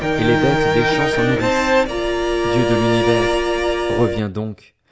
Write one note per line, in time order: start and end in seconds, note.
0.00 0.92 D#3
0.00 1.88 D#4
0.00 1.41 A#4
0.00 1.38 G5
0.92 1.16 D#4
1.16 1.39 D4
1.38 1.86 C4
1.38 1.85 C5
1.38 1.85 A5
1.85 4.19 A#3
1.85 4.19 F4
1.85 4.19 D5
1.85 4.19 A#5